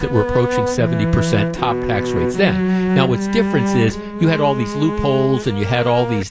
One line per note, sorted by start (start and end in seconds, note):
0.00 0.77 B3
0.77 1.55 E3
1.57 2.34 B2
2.34 3.10 F#3
3.10 3.88 G3
3.90 5.44 G#3
5.44 6.22 A#3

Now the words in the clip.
that were approaching 70% top tax rates then. Now, what's different is you had all these loopholes and you had all these